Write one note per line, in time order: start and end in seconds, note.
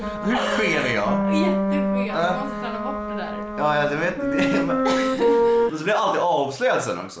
0.00 1.03 G#3
1.04 2.06 G3
2.06 4.13 G#3
4.16 4.66 C#4
4.66 5.18 C4
5.18 5.69 A#3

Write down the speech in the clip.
Hur skev är jag? Jätteskev. Du måste träna bort det där. Ja, ja, du vet. Det, men, men så blir jag alltid avslöjad sen också.